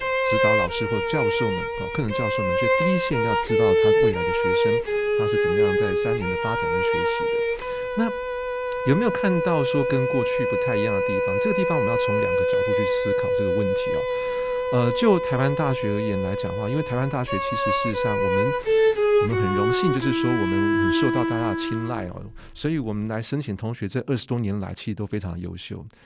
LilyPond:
\new Staff \with { instrumentName = "violin" } { \time 4/4 \tempo 4 = 87 c''4 ais'2 c''4~ | c''8 ais'8 a'4 ais'4 gis'4~ | gis'4 ais'2 b'4~ | b'1~ |
b'1~ | b'1~ | b'4 cis''4 b'4 a'8 gis'8 | fis'4 e'2. | }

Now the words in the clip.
指导老师或教授们哦，课程教授们，所以第一线要知道他未来的学生他是怎么样在三年的发展跟学习的。那有没有看到说跟过去不太一样的地方？这个地方我们要从两个角度去思考这个问题啊。呃，就台湾大学而言来讲话，因为台湾大学其实事实上我们。我们很荣幸，就是说我们很受到大家的青睐哦，所以我们来申请同学这二十多年来，其实都非常优秀，